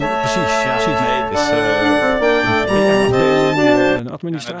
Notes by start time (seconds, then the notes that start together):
0.00 A3 A4 C#5 E5
1.32 D3 D5 F#5
1.80 D4
2.01 C4
2.19 A#3 D4 G5
2.45 A3
2.67 G3 G4 A#5
3.10 C4 D#5 A5
3.54 D4 F#4 D5
3.75 C5